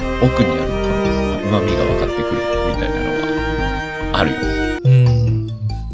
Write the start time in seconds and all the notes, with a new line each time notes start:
0.00 C4 G4 C5 D#5
0.69 G3 A#4
1.37 A3 F4 C5
2.07 A#3 A#4 D5
2.75 D#3 D#4 G5
4.13 D#4 F#5